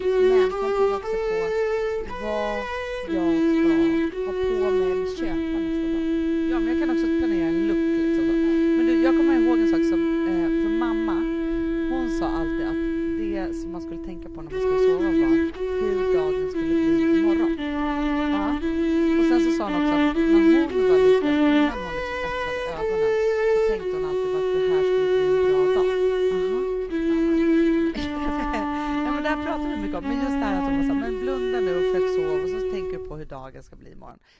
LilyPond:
\new Staff \with { instrumentName = "viola" } { \time 4/4 \tempo 4 = 58 fis'8 g'8 a'4 b'4 e'4 | fis'4 e'2.~ | e'1~ | e'2 fis'8 e'8 fis'4 |
e'4 d'4 e'4 d'8 e'8 | fis'8 d'8 b'4 a'4 fis'4~ | fis'2 e'4 d'4~ | d'4 cis'4 fis'2 | }